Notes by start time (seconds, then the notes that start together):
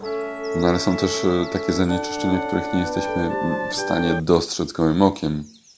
0.00 A3 C#4 A4 E5
1.86 D4 F#5
2.35 C#4
2.82 B3 B4
2.93 G5
3.06 A3
3.27 G3 C5 A5
3.51 F#3
3.75 G3 B4 G5
3.96 A3 C#5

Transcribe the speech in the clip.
No ale są też e, takie zanieczyszczenia, których nie jesteśmy w stanie dostrzec gołym okiem.